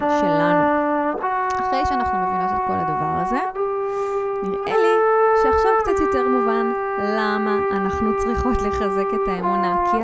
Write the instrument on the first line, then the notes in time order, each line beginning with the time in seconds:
trombone
0.00 D4
1.21 F#4
3.54 G4
4.70 A4
5.85 G4
9.42 F4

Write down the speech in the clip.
שלנו. אחרי שאנחנו מבינות את כל הדבר הזה, נראה לי שעכשיו קצת יותר מובן למה אנחנו צריכות לחזק את האמונה. כי